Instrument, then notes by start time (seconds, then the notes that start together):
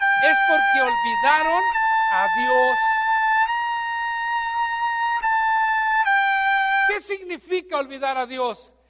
trumpet
0.00 G5
0.86 A#5
1.73 A5
3.47 A#5
5.22 A5
6.05 G5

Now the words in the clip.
es porque olvidaron a Dios. ¿Qué significa olvidar a Dios?